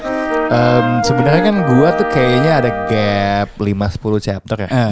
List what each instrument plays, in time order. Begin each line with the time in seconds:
0.00 bassoon C4, clarinet D#4, oboe G4, flute D#5
0.28 bassoon A#3
0.49 bassoon G#3, oboe C5, flute F5
1.01 bassoon A#3, clarinet D4, oboe A#4
1.24 oboe G#4
1.51 bassoon D#3, clarinet A#3, oboe G4, flute D#5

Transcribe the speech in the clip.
Em, sebenarnya kan gue tuh kayaknya ada gap 5-10 chapter ya Eh.